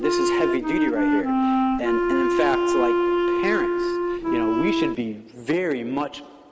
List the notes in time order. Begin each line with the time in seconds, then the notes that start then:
0.00 F4
0.60 D#4
0.92 D4
1.21 C4
1.82 F4
4.20 E4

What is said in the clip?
This is heavy duty right here. And, and in fact, like parents, you know, we should be very much